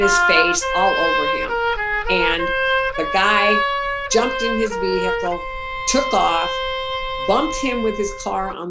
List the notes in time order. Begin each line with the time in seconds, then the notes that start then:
0.00 F4
0.61 C5
1.49 A#4
1.76 G#4
2.05 A#4
2.37 C5
2.93 C#5
4.10 C5
4.70 A#4
5.30 C5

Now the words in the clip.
his face, all over him. And the guy jumped in his vehicle, took off, bumped him with his car on